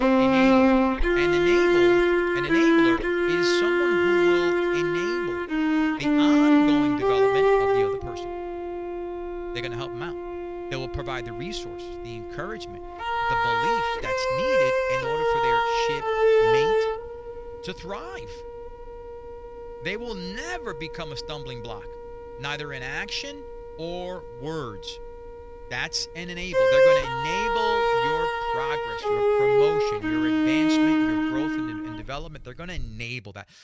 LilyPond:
\new Staff \with { instrumentName = "violin" } { \time 4/4 \tempo 4 = 60 c'4 f'4. e'8 f'4~ | f'4. dis'8 d'4 g'4 | f'1~ | f'4 ais'4 c''4 ais'4 |
a'4 ais'2.~ | ais'1~ | ais'2~ ais'8 c''8 ais'4~ | ais'4 gis'4 dis'2 | }